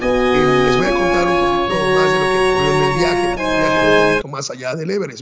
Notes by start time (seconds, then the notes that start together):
0.00 B3 F#4 D#5 G#5
0.82 C#4 F4 C#5
1.68 F#3 F#4 A#5
2.94 F4
3.36 D#4 C5 G#5
3.80 G#3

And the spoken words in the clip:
les voy a contar un poquito más de lo que ocurrió en el viaje, porque el viaje fue un poquito más allá del Everest.